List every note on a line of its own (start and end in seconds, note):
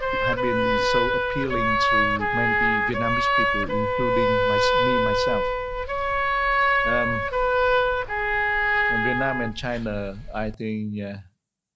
0.00 0.36 C5
0.36 1.46 B4
1.49 2.19 C#5
2.19 2.92 G#4
2.93 3.66 C#5
3.68 5.87 B4
5.87 7.31 C#5
7.31 8.05 B4
8.08 9.54 G#4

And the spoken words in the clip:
have been so appealing to many Vietnamese people, including my, me myself. Um, Vietnam and China, I think, uh,